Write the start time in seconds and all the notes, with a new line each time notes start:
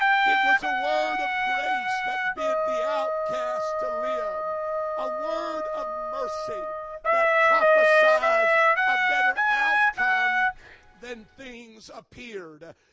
0.00 G5
0.62 F#5
2.36 D#5
7.04 E5
7.60 D#5
8.21 E5
8.75 F#5
9.35 G#5
9.96 F#5